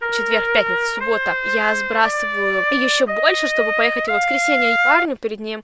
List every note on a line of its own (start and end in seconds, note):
0.00 1.00 A#4
1.00 2.02 C5
2.03 3.05 D5
3.06 4.07 D#5
4.07 5.05 F5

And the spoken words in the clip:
Четверг, пятница, суббота. Я сбрасываю еще больше, чтобы поехать в воскресенье парню перед ним.